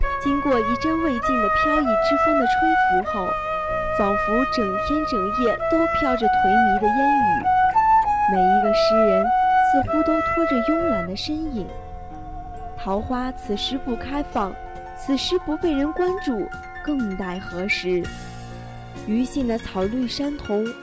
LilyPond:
\new Staff \with { instrumentName = "flute" } { \time 4/4 \tempo 4 = 99 cis''2 dis''4 e''4 | fis''4 dis''2.~ | dis''4~ dis''16 e''4 fis''4 gis''8.~ | gis''16 fis''8 a''8 gis''8 fis''8 e''4 fis''8.~ |
fis''16 e''2 fis''4.~ fis''16~ | fis''1~ | fis''1~ | fis''1 | }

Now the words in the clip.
经过一阵未尽的飘逸之风的吹拂后，仿佛整天整夜都飘着颓靡的烟雨，每一个诗人似乎都拖着慵懒的身影。桃花此时不开放，此时不被人关注，更待何时？余信的草绿山童